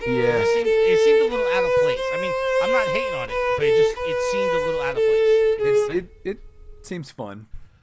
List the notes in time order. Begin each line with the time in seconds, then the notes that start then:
0.00 A#4
0.64 A4
1.31 B4
1.96 C5
3.29 B4
3.60 A4
3.95 B4
4.94 A4
5.58 G#4